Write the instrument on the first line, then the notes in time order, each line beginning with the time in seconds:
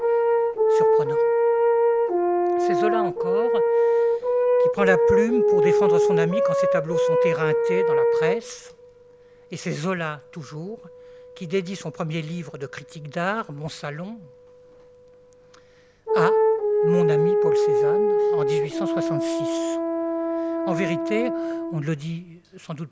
horn
0.00 A#4
0.56 A4
1.05 A#4
2.09 F4
3.16 A#4
4.22 B4
4.77 A#4
5.27 G#4
6.30 C#5
6.88 B4
7.38 A#4
8.40 B4
16.06 A4
16.59 G#4
18.69 E4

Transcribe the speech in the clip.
surprenant. C'est Zola encore qui prend la plume pour défendre son ami quand ses tableaux sont éreintés dans la presse. Et c'est Zola, toujours, qui dédie son premier livre de critique d'art, Mon Salon, à mon ami Paul Cézanne en 1866. En vérité, on ne le dit sans doute